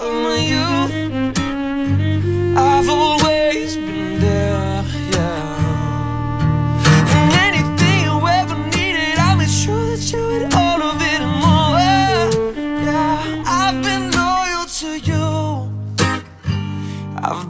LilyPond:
\new Staff \with { instrumentName = "viola" } { \time 4/4 \tempo 4 = 134 ais4 c'8 cis'8 dis'8 c'8 cis'4~ | cis'8 dis'8 f'2 dis'4~ | dis'2. d'4~ | d'1~ |
d'1~ | d'2. cis'4 | d'2 cis'4 a4 | d'4. dis'8 c'2 | }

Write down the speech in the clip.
of my youth. I've always I've